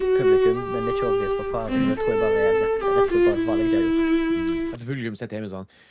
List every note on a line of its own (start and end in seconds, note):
0.00 0.54 F#4
0.54 1.66 G4
1.68 1.96 C4
1.97 2.80 A4
2.80 3.08 G4
3.10 3.34 F4
3.34 4.74 E4